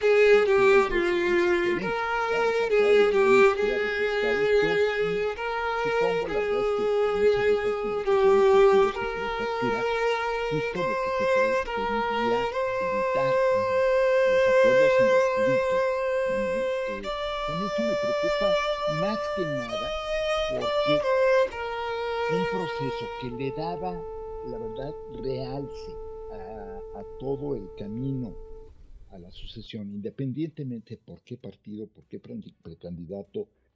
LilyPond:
\new Staff \with { instrumentName = "violin" } { \time 4/4 \tempo 4 = 67 gis'8 g'8 f'4 ais'4 gis'8 g'8 | gis'2 ais'4 gis'4~ | gis'4 g'4 ais'2 | c''4 ais'4 c''2~ |
c''2. d''4~ | d''2 dis''4 d''8 c''8 | ais'2 a'2~ | a'1 | }